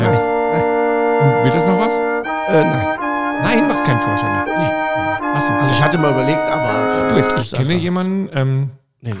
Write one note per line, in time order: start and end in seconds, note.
0.00 2.24 A#3
0.00 2.24 D4
0.00 6.67 A#4
0.00 2.23 F5
2.23 2.98 D#4
2.23 2.96 D#4
2.23 2.97 G5
2.96 4.48 D4
2.96 3.33 F4
2.96 4.46 G#5
3.34 3.71 D#4
3.72 4.46 F4
4.46 5.20 D#4
4.46 5.19 D#4
4.46 5.20 G5
5.19 5.94 D4
5.19 5.93 F4
5.19 5.93 G#5
5.93 7.42 D#4
5.93 6.68 D#4
5.93 7.42 F#5
6.67 7.42 C4
6.67 7.42 G#4